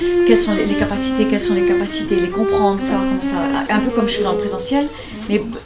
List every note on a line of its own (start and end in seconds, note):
0.00 0.45 F4
0.45 0.68 D#4
0.68 0.91 D4
0.93 1.39 C4
1.40 1.86 F4
1.86 2.08 D#4
2.08 2.30 F4
2.30 2.76 G4
2.78 3.20 C4
3.20 3.66 C#4
3.71 3.90 C4
3.90 4.13 A#3
4.13 4.59 G#3